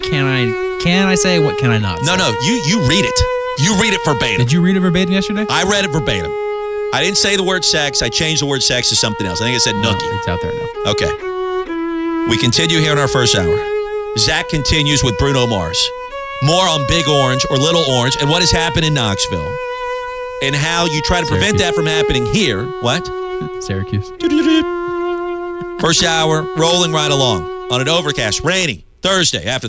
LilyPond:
\new Staff \with { instrumentName = "violin" } { \time 4/4 \tempo 4 = 67 fis'4 gis'4 ais'4 b'4 | ais'4 gis'2.~ | gis'2 ais'2 | gis'8 fis'8 e'4 gis'2 |
b'2 cis''2 | ais'4 b'2 ais'4 | gis'4 fis'2 f'4~ | f'4 fis'2. | }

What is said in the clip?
can I can I say? What can I not? No, say? no, you you read it. You read it verbatim. Did you read it verbatim yesterday? I read it verbatim. I didn't say the word sex. I changed the word sex to something else. I think I said nookie. it's out there now. Okay. We continue here in our first hour. Zach continues with Bruno Mars. More on Big Orange or Little Orange and what has happened in Knoxville and how you try to prevent that from happening here. What? Syracuse. First hour rolling right along on an overcast, rainy Thursday after